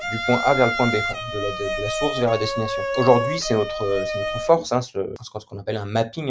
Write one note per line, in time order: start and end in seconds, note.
0.00 1.13 F5
1.13 2.26 D#5
2.27 3.40 C#5
3.42 4.49 D#5